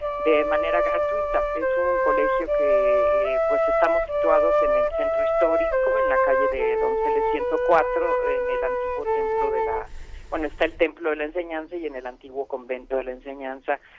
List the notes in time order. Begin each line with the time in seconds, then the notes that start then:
0.00 D5
1.61 C5
2.46 D5
3.24 E5
4.07 D5
4.90 E5
5.71 C5
6.57 A4
7.37 B4
9.03 A4